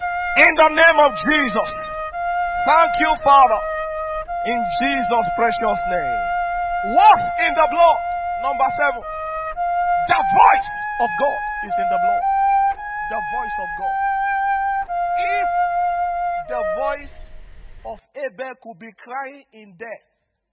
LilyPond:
\new Staff \with { instrumentName = "flute" } { \time 4/4 \tempo 4 = 113 f''4 dis''2. | f''2 dis''2 | f''1~ | f''1~ |
f''4 dis''4 f''4 g''4 | gis''2 f''4 g''4 | gis''2 g''2 | f''2. dis''4 | }